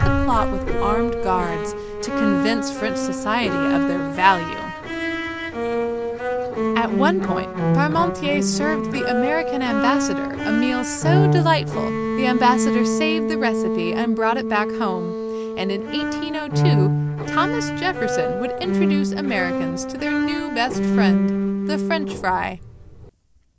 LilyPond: \new Staff \with { instrumentName = "double bass" } { \time 4/4 \tempo 4 = 87 cis'8 c'8 ais4 gis4 cis'4 | c'4 cis'4 dis'4 e'4 | ais4 b8 a8 g8 fis8 e8 fis8 | g8 a8 b4 cis'4 d'4 |
d4 a2.~ | a2. d'4 | d4 d'4 b4 g4 | c'4 d'4 g2 | }